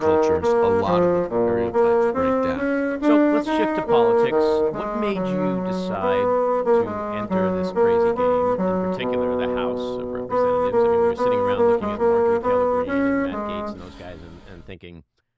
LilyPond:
\new Staff \with { instrumentName = "bassoon" } { \time 4/4 \tempo 4 = 140 dis4 ais4 f4 ais,4 | ais4 c'4 cis'4 d'4 | dis'4 ais4 dis4 gis4 | fis2 b4. ais8 |
gis4 fis4 ais4 b4 | fis4 b,2. | b4 ais4 b4 ais8 gis8 | ais4 b4 cis'4 gis4 | }